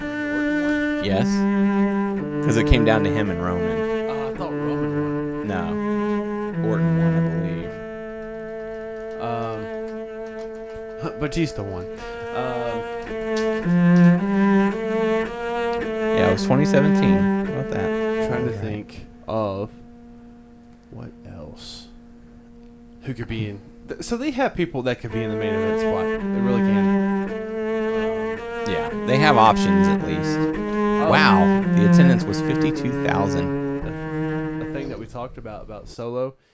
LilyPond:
\new Staff \with { instrumentName = "cello" } { \time 4/4 \tempo 4 = 55 d'4 g4 d4 a4 | d4 gis4 e4 a4~ | a2. ais4 | a8 f8 g8 a8 ais8 a8 g4 |
a4 ais2.~ | ais2. a4 | g4 a4 ais8 gis8 g8 dis8 | gis8 g8 f8 dis8 cis4 dis4 | }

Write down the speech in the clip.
Randy Orton won. yes, because it came down to him and Roman. Uh, I thought Roman won. No, Orton won, I believe. Um, Batista won. Um, Yeah, it was 2017. How about that? I'm trying to right. think of what else. Who could be in? th- So they have people that could be in the main event spot. They really can. Um, Yeah, they have options at least. oh, Wow, the attendance was 52,000. a a thing that we talked about about Solo